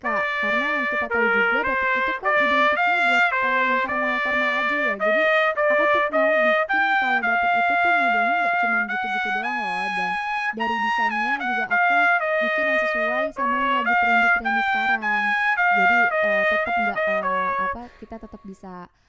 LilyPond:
\new Staff \with { instrumentName = "trumpet" } { \time 4/4 \tempo 4 = 108 d''2 ais'4 c''4 | d''4 f''4 c''4 d''4~ | d''4 dis''4 d''4 dis''4 | g''4 f''2. |
fis''4 gis''2 ais''4 | gis''8 fis''8 f''4 dis''2 | cis''4 f''4 g''4 gis''4 | f''4 dis''4 f''8 dis''8 cis''4 | }